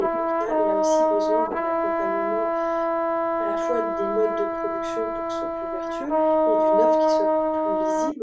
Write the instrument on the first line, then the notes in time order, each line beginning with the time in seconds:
trombone
0.00 E4
0.49 D#4
1.52 E4
6.08 D#4